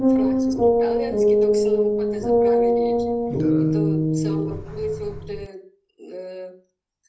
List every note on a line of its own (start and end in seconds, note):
0.00 0.56 C4
0.58 1.11 A#3
1.11 2.22 G#3
2.23 3.34 A#3
3.35 4.46 D#3